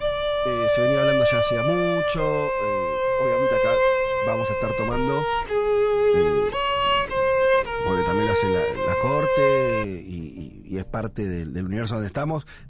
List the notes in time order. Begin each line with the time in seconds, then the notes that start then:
0.00 D5
2.18 C5
4.90 A#4
5.48 G#4
6.52 C#5
7.10 C5
7.65 A#4
8.75 C5